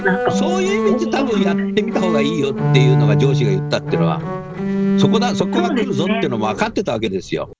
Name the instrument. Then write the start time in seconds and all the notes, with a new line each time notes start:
double bass
0.00 B3
0.65 A3
1.28 G3
1.94 A3
2.58 D3
3.89 E3
4.23 F#3
4.56 G3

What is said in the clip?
なんかそういう意味で多分やってみた方がいいよっていうのが上司が言ったっていうのは、そこだ、そこが来るぞっていうのも分かってたわけですよ。